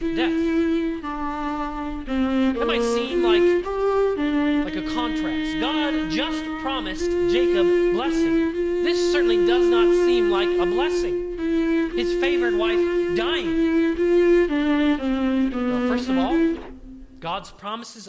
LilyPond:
\new Staff \with { instrumentName = "viola" } { \time 4/4 \tempo 4 = 116 e'2 d'2 | c'4 ais4 f'4 g'4 | d'4 dis'2.~ | dis'4. f'2 e'8~ |
e'8 f'2.~ f'8~ | f'2 e'4 f'4~ | f'2 e'4 f'4 | d'4 c'4 b4 c'8 e'8 | }